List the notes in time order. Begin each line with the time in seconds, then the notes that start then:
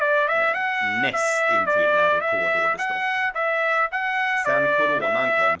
0.00 D5
0.27 E5
0.54 F#5
1.12 E5
1.66 D5
2.20 E5
2.78 F#5
3.34 E5
3.91 F#5
4.44 D5
5.00 E5